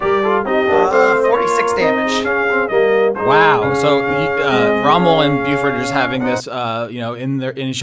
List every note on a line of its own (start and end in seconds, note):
0.00 0.44 G3
0.00 0.23 G4
0.00 0.23 A#4
0.00 0.45 D5
0.23 0.45 F4
0.23 0.45 A4
0.44 0.66 C4
0.44 0.67 D#4
0.44 0.90 G4
0.44 0.91 D#5
0.67 0.89 A#3
0.67 0.89 D4
0.89 1.31 A3
0.89 1.34 C4
0.89 1.34 C5
0.89 1.23 F5
1.23 1.32 D#5
1.31 1.77 A#3
1.31 1.81 F4
1.31 2.02 A#4
1.31 1.77 C#5
1.79 2.24 C4
1.79 2.24 D#4
1.79 2.24 D#5
2.04 2.72 G#4
2.24 2.46 C#4
2.24 2.69 C#4
2.24 2.67 F5
2.50 2.69 C4
2.67 3.15 G3
2.67 3.14 A#3
2.67 3.15 A#4
2.67 3.13 D#5
3.14 3.60 G#3
3.14 3.59 D#4
3.14 5.96 G#4
3.14 3.59 C5
3.59 4.08 C#3
3.59 4.49 C#4
3.59 4.49 F5
4.08 4.49 C#4
4.49 4.96 G#3
4.49 4.94 C4
4.49 4.94 D#5
4.94 6.20 C#4
4.94 6.40 C#4
4.94 6.18 F5
5.96 6.19 C#5
6.19 6.40 D#4
6.19 6.40 C5
6.19 6.40 F#5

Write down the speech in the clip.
Uh, 46 damage. Wow. So uh, Rommel and Beaufort are just having this, uh, you know, in their in each